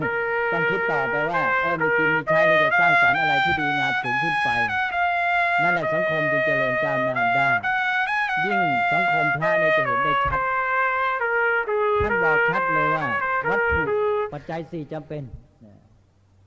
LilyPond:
\new Staff \with { instrumentName = "trumpet" } { \time 4/4 \tempo 4 = 134 ais'2. c''4 | ais'4 dis''4 f''4 g''4 | fis''4 gis''4. fis''8 f''4~ | f''4 dis''2. |
f''4 fis''4 gis''8 fis''8 f''4~ | f''4 dis''4 cis''4 c''4~ | c''4 ais'4 gis'4 ais'4 | c''4 cis''8 c''8 ais'4 gis'4 | }